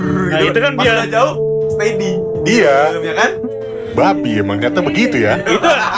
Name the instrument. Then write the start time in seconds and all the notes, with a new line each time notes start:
tuba
0.00 D3
1.32 A3
3.95 D4
5.28 F#3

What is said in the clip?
Nah, itu kan pas biar- udah jauh steady. Iya. ya kan? Babi emang ternyata begitu ya. itu